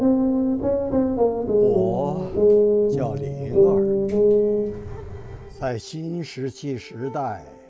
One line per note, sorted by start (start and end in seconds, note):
0.00 0.58 C4
0.61 0.91 C#4
0.91 1.17 C4
1.17 1.46 A#3
1.47 1.72 G#3
1.72 2.30 F#3
2.35 2.92 G#3
2.92 3.50 C#3
3.53 4.10 G3
4.10 4.68 G#3